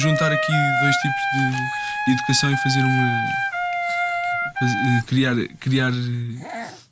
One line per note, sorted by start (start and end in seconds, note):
0.00 0.50 D#5
0.50 1.01 F5
1.01 1.51 G5
1.52 2.51 G#5
2.51 3.51 G5
3.51 4.52 F5
4.54 5.05 G5